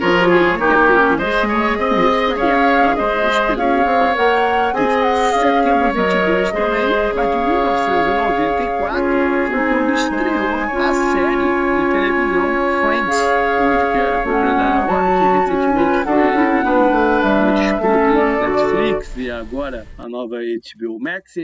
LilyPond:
<<
  \new Staff \with { instrumentName = "flute" } { \time 4/4 \tempo 4 = 101 cis''2 dis''2 | f''4 dis''4 f''4 fis''4 | gis''8 fis''8 f''4 dis''2 | f''2. cis''4 |
gis''1~ | gis''2 f''2 | fis''4 a''4 gis''4 fis''4~ | fis''4 e''4. d''4. | }
  \new Staff \with { instrumentName = "oboe" } { \time 4/4 ais'8 gis'8 g'4 c''8 cis''8 dis''4 | cis''4 c''4 cis''2 | dis''4. cis''4. c''4 | cis''2. gis'4~ |
gis'4 c''4 cis''2~ | cis''1~ | cis''2~ cis''8 b'8 a'4 | b'2 a'2 | }
  \new Staff \with { instrumentName = "clarinet" } { \time 4/4 f'4 dis'8 cis'8 gis'2~ | gis'2. ais'4 | gis'2 ais'4 gis'4~ | gis'2. f'4 |
dis'2 f'2~ | f'2 gis'2 | cis'4 fis'4. f'8 fis'8 e'8 | d'2 cis'4 fis'4 | }
  \new Staff \with { instrumentName = "bassoon" } { \time 4/4 f4 ais4 gis4 c'4 | cis'4 gis4 cis'8 c'8 ais4 | c'4 cis'4 fis4 gis4 | cis2. cis'4 |
c'4 gis4 cis'2~ | cis'1 | a8 gis8 fis4 cis'4 d'8 cis'8 | b8 a8 g4 a4 d4 | }
>>